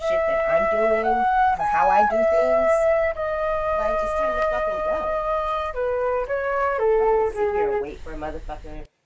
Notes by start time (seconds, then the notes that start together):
0.00 E5
1.03 F#5
1.58 G#5
2.10 E5
3.15 D#5
5.74 B4
6.27 C#5
6.78 A4
7.34 G#4